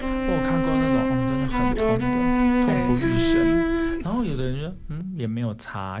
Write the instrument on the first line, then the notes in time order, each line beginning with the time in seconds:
viola
0.00 C4
1.50 B3
1.76 A3
1.99 B3
3.01 E4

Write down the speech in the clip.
我有看过那种哦，真的很痛的，痛不欲生。然后有的人说，嗯，也没有差。